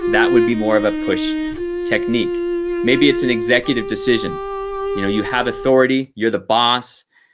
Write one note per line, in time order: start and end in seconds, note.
0.00 0.51 F4
0.51 1.55 D#4
1.55 3.62 F4
3.63 5.70 G4